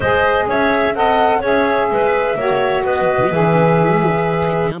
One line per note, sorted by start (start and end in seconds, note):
0.00 0.47 G#3
0.00 0.94 G#4
0.00 0.46 C5
0.00 0.47 D#5
0.47 0.94 C#4
0.47 0.95 C#5
0.47 0.94 E5
0.94 1.41 C4
0.94 1.41 A4
0.94 1.39 D#5
0.94 1.42 F#5
1.39 1.89 C#4
1.39 2.37 G#4
1.39 1.86 C#5
1.39 2.85 E5
1.90 2.35 G#3
1.90 2.38 B4
2.35 2.82 A#3
2.35 3.31 F#4
2.35 2.83 C#5
2.83 3.31 B3
2.83 4.72 B4
2.83 3.32 D#5
3.31 4.72 E3
3.31 4.72 G#4
3.31 4.72 E5